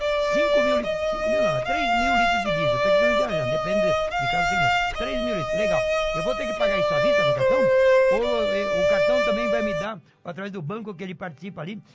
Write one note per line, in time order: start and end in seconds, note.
0.00 0.82 D5
0.83 1.65 D#5
1.65 2.45 F5
2.45 3.27 D5
3.28 4.10 D#5
4.10 4.92 F5
4.94 6.59 D#5
6.59 7.38 D5
7.38 8.20 C5
8.22 9.86 D5